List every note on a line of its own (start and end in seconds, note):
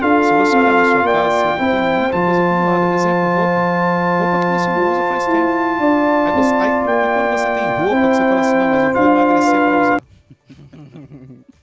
0.00 0.50 D4
0.00 1.58 F4
0.00 1.05 A4
0.00 1.06 F5
0.50 1.02 C4
1.02 1.55 A#3
1.02 1.58 D5
1.02 2.11 G5
1.58 2.11 C4
1.58 2.10 E4
1.58 5.79 C5
2.11 4.75 F3
2.11 7.90 F4
2.11 6.85 A5
4.75 5.26 F4
5.26 5.78 E4
5.78 6.31 D4
5.78 7.90 D5
6.34 6.85 C4
6.85 7.90 A#3
6.85 8.94 G5
7.90 8.95 C4
7.90 8.93 E4
7.90 9.45 C5
8.93 9.99 D4
8.93 9.98 F4
8.93 9.99 F5
9.45 9.98 B4